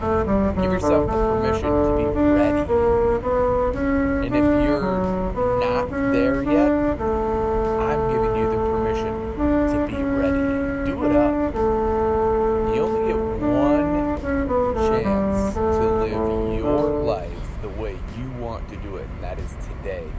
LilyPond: \new Staff \with { instrumentName = "bassoon" } { \time 4/4 \tempo 4 = 112 a8 g8 fis8 d8 a4 d4 | d'4 ais4 b4 cis'4 | d'4 fis4 b4 cis'4 | d'4 a2.~ |
a4. d'4 cis'4.~ | cis'8 d'4 a2~ a8~ | a4 d'4. cis'8 b8 a8 | g4 a4 a,4 d4 | }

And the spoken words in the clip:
Give yourself the permission to be ready. And if you're not there yet, I'm giving you the permission to be ready. Do it up. You only get one chance to live your life the way you want to do it, and that is today.